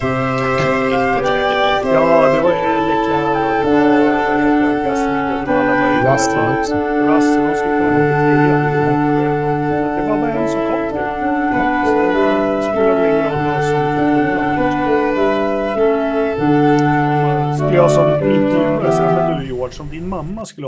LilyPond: <<
  \new Staff \with { instrumentName = "flute" } { \time 4/4 \tempo 4 = 99 e''4. f''8 g''4 e''4 | a''4. g''8 fis''2~ | fis''4 g''2 fis''4~ | fis''1~ |
fis''4 e''4 fis''2 | e''2 fis''2~ | fis''4 e''2 fis''4~ | fis''4 d''4 b'4 e''4 | }
  \new Staff \with { instrumentName = "violin" } { \time 4/4 c''2 d''4 c''4 | a'1~ | a'4 b'4 a'2~ | a'1~ |
a'2. b'4~ | b'4 a'2. | b'2 a'2~ | a'4 fis'4 d'4 g'4 | }
  \new Staff \with { instrumentName = "clarinet" } { \time 4/4 g'1 | e'2 d'2 | cis'4 d'4 e'4 d'4~ | d'1~ |
d'4 e'4 d'2~ | d'4 cis'4 d'2~ | d'2 cis'4 d'4~ | d'4 a4 g8 a8 b4 | }
  \new Staff \with { instrumentName = "tuba" } { \time 4/4 c4 c'4 b4 c'4 | cis'2 d'2 | cis'4 b4 cis'4 d'4~ | d'4 d2. |
d'4 cis'4 d'8 cis'8 b8 a8 | g4 a4 d4 d'8 cis'8 | b8 a8 g4 a4 d4~ | d2 g8 fis8 e4 | }
>>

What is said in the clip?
Eh, Okej, på den Eller- nivån. Ja, det var ju Leclerc och det var, vad heter han, Gasly och det var alla möjliga. Russell bara, också. Russell, de skulle kunna Ja. komma trea allihopa. Ja. Men det var bara en som kom trea. Ja. Så ja, det spelar väl ingen roll vad som kunde ha varit. Mm, Om man, skulle jag som intervjuare säga, men du George, om din mamma skulle